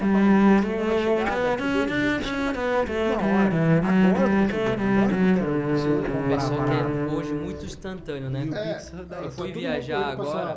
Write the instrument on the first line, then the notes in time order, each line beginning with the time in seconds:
cello
0.00 G3
0.63 A3
1.28 B3
1.58 C#4
1.88 D4
2.24 C#4
2.55 B3
2.87 A3
3.20 G3
3.51 E3
3.82 F#3
4.17 G3
4.51 A3
4.78 G3
5.11 F#3
5.39 D3
6.07 C#3
6.37 D3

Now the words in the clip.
tá falando, putz, esse negócio vai chegar daqui dois dias, que chega daqui uma hora. Agora que eu tô jogando, agora que eu quero Agora, comprar a parada. quer hoje muito instantâneo, né? É, é, tá fui viajar agora.